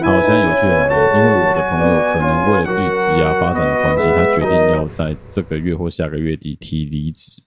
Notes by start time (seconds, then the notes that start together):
0.00 E4 B4 G#5
0.23 D#4
0.46 C#4 C#5
0.65 B3
0.89 A3 F#4 A5
1.11 G#3
1.34 F#3
1.55 G#5
1.77 B3 D5
2.19 C#4 F4 C#5
2.44 B4
2.64 F#3 F#4 A#4 F#5
3.50 B3 B4 D#5
3.96 G#3 B3 E5
4.40 F#3 D#4 A#4 D#5